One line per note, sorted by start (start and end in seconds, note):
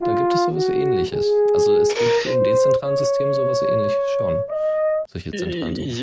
0.00 0.53 F4
0.53 1.09 F#4
1.11 1.95 G#4
1.95 2.23 A#4
2.25 2.81 C5
2.81 4.48 C#5
4.48 5.04 D#5